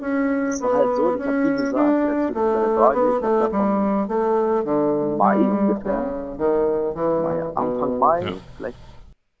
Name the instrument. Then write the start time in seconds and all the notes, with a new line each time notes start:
bassoon
0.00 C#4
0.60 B3
1.17 C#4
1.74 D4
2.34 A3
2.92 B3
3.20 A3
3.51 G3
4.08 A3
4.64 D3
5.20 G3
5.83 C#3
6.37 D#3
6.94 E3
7.55 B2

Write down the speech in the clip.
das war halt so, ich habe wie gesagt, zurück zu deiner Frage, ich habe da von Mai ungefähr Mai, Anfang Mai, ja. vielleicht